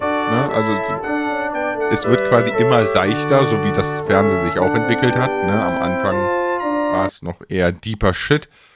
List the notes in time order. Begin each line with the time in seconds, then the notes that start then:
0.00 D4 F#4 A4 D5
0.48 C#4 E4 E5
1.02 D4 F#5
1.29 C#4
1.49 B3 D5 G5
1.73 A3
1.80 F#5
2.03 G3 B4 E5
2.52 A3 A4 C#5
2.79 G4
3.02 D3 F#4 A4 D5
4.05 A3 C#4 E5
4.58 D4 F#5
4.81 C4
5.08 B3 G4 G5
5.57 C4 E4 C5
6.10 F4 A5
6.59 D4 D5 A#5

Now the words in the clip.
ne, also es wird quasi immer seichter, so wie das Fernsehen sich auch entwickelt hat. Ne? Am Anfang war es noch eher deeper Shit.